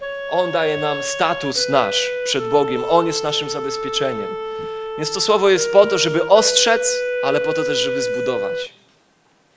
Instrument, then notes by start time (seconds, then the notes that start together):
clarinet
0.00 C#5
1.55 B4
2.36 A4
5.53 A#4
6.31 B4